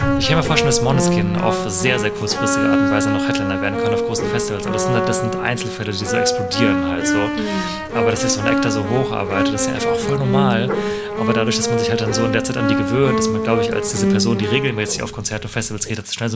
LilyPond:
\new Staff \with { instrumentName = "double bass" } { \time 4/4 \tempo 4 = 129 cis'8 c'8 ais4 f4 fis4 | gis4 cis'2. | ais4 gis4 fis2~ | fis4 b4 cis'4 d'4 |
dis'4 ais8 c'8 cis'4 gis4 | cis'8 c'8 ais8 gis8 g4 gis4 | a4 ais4 c'4 cis'4 | a4 ais8 gis8 g4 gis4 | }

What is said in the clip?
ich kann mir vorstellen, dass Moneskin auf sehr, sehr kurzfristige Art und Weise noch Headliner werden können auf großen Festivals. Aber das sind, das sind Einzelfälle, die so explodieren halt so. Mhm. Aber dass sich so ein Actor so hocharbeitet, ist ja einfach auch voll normal. Aber dadurch, dass man sich halt dann so in der Zeit an die gewöhnt, ist man, glaube ich, als diese Person, die regelmäßig auf Konzerte und Festivals geht, schnell so